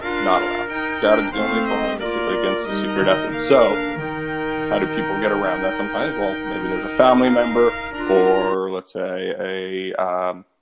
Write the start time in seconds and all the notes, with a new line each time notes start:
0.00 D4 F4 A#4 F5
0.67 D#4 G5
0.99 D4
1.31 A3 C4 C5 F5
1.65 D#5
1.99 A#3 F4 A#4 D5
2.64 G3 D#4 D#5
2.99 D#3
3.31 A#3 F5
3.64 D4
3.96 D#3 D#4 G5
6.62 D#4
7.27 F5
7.91 D4 F4 A#5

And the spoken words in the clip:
not allowed. It's got to be the only borrowing is against a secured asset. So, how do people get around that? Sometimes, well, maybe there's a family member, or let's say a um,